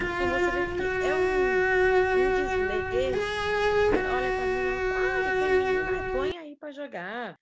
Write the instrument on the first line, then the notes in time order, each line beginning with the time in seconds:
cello
0.00 F4
0.79 F#4
3.14 G#4
3.95 F#4